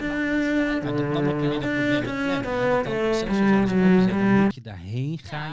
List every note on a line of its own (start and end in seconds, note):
0.00 0.82 D4
0.82 1.62 D3
1.62 2.03 D4
2.05 2.44 C#4
2.44 2.85 B3
2.85 3.26 A3
3.28 3.67 G3
3.67 4.08 F#3
4.11 4.51 G3